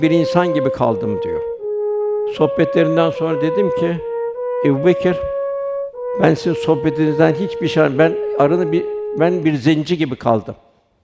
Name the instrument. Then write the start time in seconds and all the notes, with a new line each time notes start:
horn
0.00 C5
0.80 A#4
1.58 G#4
2.35 C#5
3.14 B4
3.95 A#4
4.34 B4
4.73 C#5
5.93 B4
6.33 A#4
7.90 G#4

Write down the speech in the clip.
bir insan gibi kaldım diyor. Sohbetlerinden sonra dedim ki Ebu Bekir ben sizin sohbetinizden hiçbir şey ben arını bir ben bir zenci gibi kaldım.